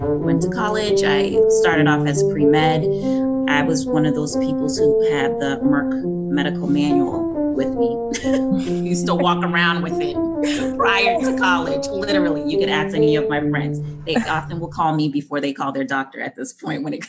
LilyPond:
\new Staff \with { instrumentName = "tuba" } { \time 4/4 \tempo 4 = 139 d8 e8 fis4 g4 a4 | d4 g8 a8 b8 g8 c'4~ | c'4 b4 c'4 a4 | ais4 c'4 f2 |
f'8 e'8 d'8 c'8 ais4 c'4 | f2. f'8 e'8 | d'8 c'8 ais4 c'4 cis'4 | d'4 g4 a4 d4 | }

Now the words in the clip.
went to college. I started off as pre med. I was one of those people who had the Merck medical manual with me. used to walk around with it prior to college. Literally, you could ask any of my friends. They often will call me before they call their doctor at this point when it